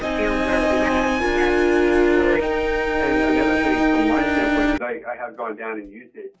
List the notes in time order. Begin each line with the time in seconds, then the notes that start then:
0.00 C4 D#4 D#5 G#5
1.19 D4 F4 A#4
2.39 D#4 G5
4.16 D4